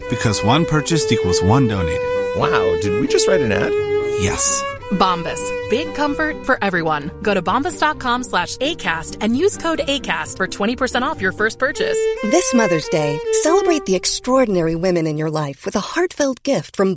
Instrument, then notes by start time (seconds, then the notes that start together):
violin
0.00 B4
0.88 A4
1.75 B4
2.39 A4
2.83 G#4
3.07 A4
3.50 G#4
4.34 C#5
4.81 B4
6.53 A#4
11.75 A4
12.17 C5
12.83 A#4
13.24 A4
13.46 G4